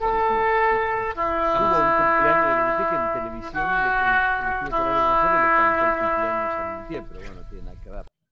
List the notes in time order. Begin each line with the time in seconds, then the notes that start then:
0.00 A4
1.14 E4
3.53 F#4
4.70 E4